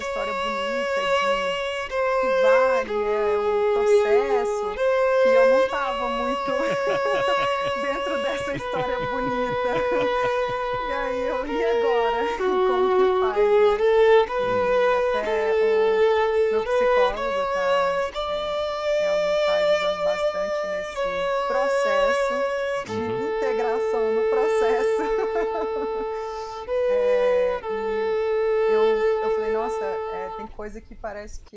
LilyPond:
\new Staff \with { instrumentName = "violin" } { \time 4/4 \tempo 4 = 63 cis''2 c''4 gis'4~ | gis'4 c''4 cis''2~ | cis''4 b'2. | ais'4 fis'4 gis'8 a'8 b'4 |
a'4. b'8 cis''4 d''4~ | d''2 cis''2 | a'1 | b'4 a'2. | }